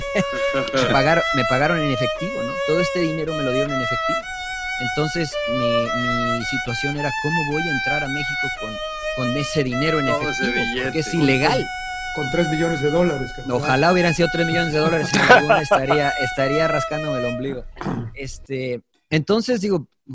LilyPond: \new Staff \with { instrumentName = "violin" } { \time 4/4 \tempo 4 = 110 cis''4. dis''8 e''4 dis''4 | cis''2 dis''8. e''4 fis''16~ | fis''4.~ fis''16 d''4 e''4 fis''16~ | fis''16 g''8 a''4 g''4 fis''4 dis''16~ |
dis''4.~ dis''16 e''4 g''4 fis''16~ | fis''1~ | fis''4 gis''4 fis''4 gis''4~ | gis''4 fis''4 e''4 dis''4 | }